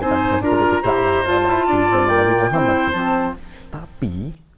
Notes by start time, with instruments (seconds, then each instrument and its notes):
0.00 bassoon C4, clarinet D#4, oboe C5, flute G#5
0.39 bassoon D4, clarinet F4, oboe A#4, flute A#5
0.82 bassoon E4, clarinet G4, oboe C5
1.24 bassoon F4, clarinet F4, flute A5
1.47 bassoon E4
1.66 bassoon D4, oboe D5
1.91 bassoon C4
2.08 bassoon A#3, flute G5
2.52 bassoon C4, clarinet E4, oboe C5
2.92 bassoon F3, clarinet C4, flute A5